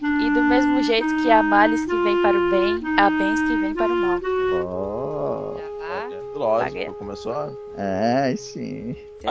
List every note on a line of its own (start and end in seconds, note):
0.00 0.92 D4
0.98 1.87 D#4
1.87 2.79 F4
2.82 3.74 D#4
3.74 4.20 F4
4.20 4.64 F#4
4.64 9.24 G#4